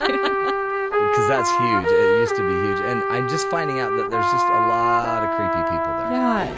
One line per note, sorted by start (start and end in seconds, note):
0.01 0.92 G4
0.92 1.36 G#4
1.36 1.82 F4
1.83 2.27 A#4
2.27 4.11 G4
4.11 5.03 F4
5.04 6.41 E4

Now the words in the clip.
Because that's huge. It used to be huge. And I'm just finding out that there's just a lot of creepy people there. Yeah.